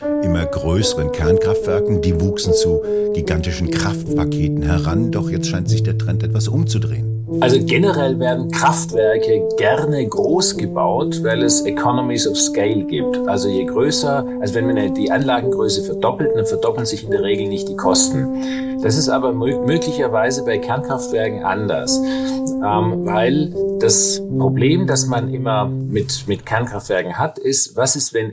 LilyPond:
\new Staff \with { instrumentName = "tuba" } { \time 4/4 \tempo 4 = 74 d'8 cis'8 b8 a8 gis4 a8 gis8 | fis8 e8 d4 e4 a,4~ | a,4 e2 a4~ | a8 g8 f8 e8 d'2 |
b2 c'4 g4 | a4 g4 c'2 | b2. c'4 | f4 g4 c2 | }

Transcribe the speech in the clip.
immer größeren Kernkraftwerken, die wuchsen zu gigantischen Kraftpaketen heran, doch jetzt scheint sich der Trend etwas umzudrehen. Also generell werden Kraftwerke gerne groß gebaut, weil es Economies of Scale gibt. Also je größer, also wenn man die Anlagengröße verdoppelt, dann verdoppeln sich in der Regel nicht die Kosten. Das ist aber möglicherweise bei Kernkraftwerken anders, ähm, weil das Problem, das man immer mit, mit Kernkraftwerken hat, ist, was ist, wenn